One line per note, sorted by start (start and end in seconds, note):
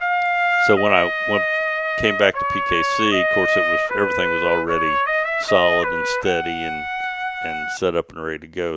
0.00 0.76 F5
0.76 2.32 D#5
2.33 3.11 C#5
3.11 3.89 D#5
3.89 4.67 B4
4.67 5.06 C#5
5.06 5.24 D#5
5.24 5.44 E5
5.47 5.83 D#5
5.83 6.22 B4
6.24 7.77 F#5